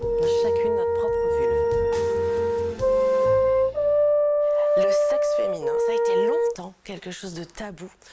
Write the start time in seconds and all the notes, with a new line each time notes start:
0.00 A#4
2.78 C5
3.74 D5
5.62 A#4